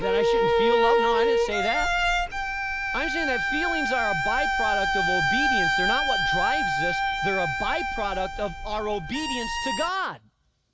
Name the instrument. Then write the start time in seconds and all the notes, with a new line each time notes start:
violin
0.00 A#4
1.51 F5
2.31 G5
9.13 A#5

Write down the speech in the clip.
That I shouldn't feel love? No, I didn't say that. I'm saying that feelings are a byproduct of obedience. They're not what drives us, they're a byproduct of our obedience to God.